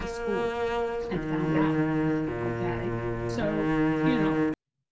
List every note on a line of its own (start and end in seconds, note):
0.00 1.10 A#3
1.15 2.27 D#3
2.27 3.40 A#2
3.40 4.53 D#3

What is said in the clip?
to school and found right. out. Okay. So, you know,